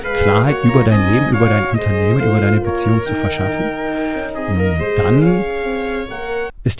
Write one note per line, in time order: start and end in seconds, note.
0.00 0.46 G#3
0.00 0.43 G#4
0.00 0.45 B4
0.00 0.46 F5
0.46 0.89 A#3
0.46 0.68 F#4
0.46 0.89 C#5
0.46 0.67 F#5
0.67 0.90 F4
0.67 0.89 A#5
0.89 1.33 C4
0.89 1.33 D#4
0.89 1.33 D#5
0.89 1.32 G#5
1.32 1.76 C#4
1.32 1.54 F4
1.32 1.76 C#5
1.32 1.73 F5
1.54 1.76 F#4
1.73 2.18 G#3
1.73 2.19 G#4
1.73 2.64 C5
1.73 2.16 D#5
2.18 2.61 A3
2.18 3.03 F4
2.18 2.62 F5
2.61 3.04 A#3
2.61 4.34 A#4
2.61 3.05 C#5
3.03 3.49 D#3
3.03 4.76 D#4
3.03 4.34 G5
3.49 4.13 D#4
4.14 4.35 C#4
4.34 4.56 C4
4.34 4.56 G#4
4.34 5.20 D#5
4.56 4.78 A#3
4.56 4.79 A#4
4.79 5.20 G#3
4.79 6.08 G#4
4.79 5.22 C5
5.20 5.63 C#4
5.20 6.50 C#5
5.20 6.07 F5
5.63 6.06 C4
6.08 6.50 A#3
6.08 6.50 A#4
6.08 6.50 F#5